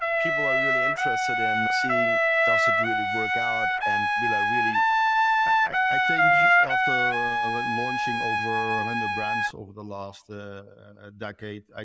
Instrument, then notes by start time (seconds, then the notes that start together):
trumpet
0.00 E5
0.97 F#5
1.89 E5
2.84 F#5
3.80 G#5
4.73 A5
5.72 F#5
6.18 F5
6.69 F#5
7.11 G#5